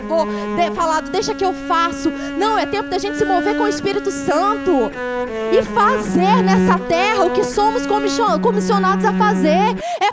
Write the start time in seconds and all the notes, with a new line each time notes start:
0.00 G#3
0.79 C#4
3.04 D4
3.79 C#4
4.93 B3
5.27 A3
5.67 G#3
6.07 F#3
6.77 B3
7.55 C#4
8.27 F#3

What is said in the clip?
vou, de, falado, deixa que eu faço? Não, é tempo da gente se mover com o Espírito Santo e fazer nessa terra o que somos comissionados a fazer. É